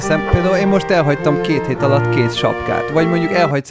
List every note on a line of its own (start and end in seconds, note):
0.00 0.27 G3
0.00 1.18 G4
0.00 1.16 A#4
0.00 0.59 D5
0.31 0.60 F3
0.59 1.17 D#3
0.59 1.76 C5
1.17 1.76 F3
1.17 1.47 F4
1.17 1.76 A4
1.47 1.75 D#4
1.75 2.32 A#2
1.75 2.33 D4
1.75 2.35 F4
1.75 2.35 A#4
2.32 2.91 A#3
2.32 2.93 F4
2.32 3.51 A#4
2.32 2.94 D5
2.93 3.21 A3
2.93 3.51 G4
2.93 3.51 E5
3.21 3.51 G3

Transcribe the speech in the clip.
szem, például én most elhagytam két hét alatt két sapkát, vagy mondjuk elhagysz